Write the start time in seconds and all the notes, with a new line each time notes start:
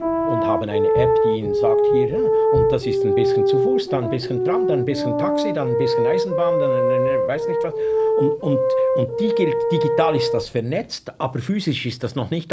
0.00 E4
0.70 A4
1.41 G#4
2.10 A4
2.81 G4
3.87 F#4
4.01 E4
4.21 F#4
4.88 D4
5.58 A#4
6.27 C5
7.34 A#4
7.69 A4
8.39 C5
9.08 A#4